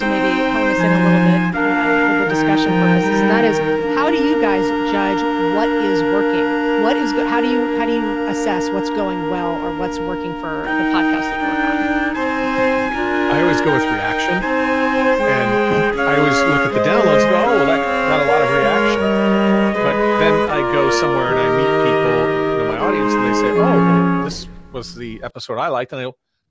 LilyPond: <<
  \new Staff \with { instrumentName = "trumpet" } { \time 4/4 \tempo 4 = 79 g''4 gis''4 f''4 g''4~ | g''4 f''2.~ | f''1~ | f''2 g''2 |
gis''2 g''4 gis''4 | g''4 f''4 dis''4 f''4~ | f''4 dis''2 d''4 | dis''2 c''4 cis''4 | }
  \new Staff \with { instrumentName = "violin" } { \time 4/4 c''2 ais'2~ | ais'1~ | ais'1~ | ais'1 |
c''4 ais'2 c''4~ | c''4 cis''4 c''4 cis''4~ | cis''2 b'4 ais'4~ | ais'2 gis'2 | }
  \new Staff \with { instrumentName = "clarinet" } { \time 4/4 dis'2 d'4 dis'4~ | dis'4 d'2.~ | d'1~ | d'2 dis'2~ |
dis'4 f'4 dis'2 | gis'1 | ais'2 gis'4 f'4 | g'2 dis'4 cis'4 | }
  \new Staff \with { instrumentName = "cello" } { \time 4/4 c'4 f4 ais4 dis8 f8 | g8 dis8 ais2.~ | ais1~ | ais2 dis'4 d'4 |
c'4 d'4 dis'4 c'4 | gis4 cis'4 gis4 cis'8 c'8 | ais8 gis8 g4 gis4 ais4 | dis2 gis4 f4 | }
>>